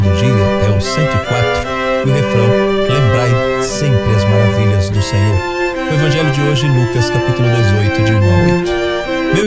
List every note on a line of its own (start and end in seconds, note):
0.00 0.80 G3
0.00 1.24 G4
0.00 0.83 B4
0.00 0.84 D5
0.82 1.23 C4
0.82 1.22 C5
0.82 1.24 E5
1.22 1.64 B3
1.22 1.65 G#4
1.22 1.63 D5
1.22 1.64 F5
1.64 2.03 C4
1.64 5.35 G4
1.64 2.05 C5
1.64 2.05 E5
2.03 2.85 G3
2.03 2.67 B4
2.03 2.88 D5
2.67 3.08 D5
2.87 3.28 C4
2.87 3.70 E5
3.08 3.18 C5
3.19 3.27 B4
3.27 3.68 C3
3.27 3.66 C5
3.66 4.92 G3
3.66 4.89 B4
3.66 4.93 D5
4.94 5.35 E4
4.94 6.99 C5
4.94 5.32 A#5
5.32 5.74 F4
5.32 5.75 F4
5.32 5.73 A5
5.74 5.95 C4
5.74 5.95 E4
5.74 6.57 G5
5.95 6.16 D4
5.95 6.16 F4
6.16 6.34 E4
6.16 6.37 G4
6.34 6.55 C4
6.34 6.56 E4
6.55 6.75 F4
6.55 7.79 F4
6.61 7.42 A5
6.77 6.96 E4
6.96 7.17 D4
6.96 7.81 D5
7.20 7.40 C4
7.40 7.60 A#3
7.40 8.20 G5
7.60 7.80 G3
7.82 8.23 C4
7.82 8.20 E4
7.82 8.64 C5
8.20 8.63 F3
8.20 9.02 F4
8.20 8.61 A5
8.63 9.04 A#3
8.63 9.05 D5
8.63 9.43 G5
9.04 9.43 C4
9.04 9.43 E4
9.04 9.26 C5
9.26 9.43 G4